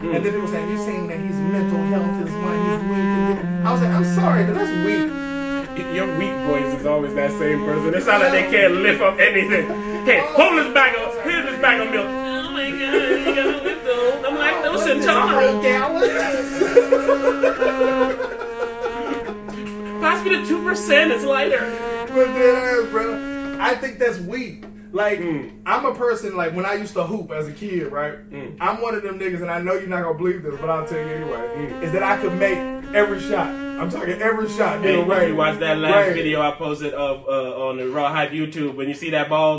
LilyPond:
\new Staff \with { instrumentName = "cello" } { \time 4/4 \tempo 4 = 53 gis4 g4 gis8 g8 f4 | dis'8 cis'8 c'4 gis4 cis'4 | gis4 ais4 c'4 cis'4 | ais4 gis4 cis'4. c'8 |
ais4 gis2 ais8 c'8 | cis'4 gis2.~ | gis2. ais4 | c'4 cis'4 gis2 | }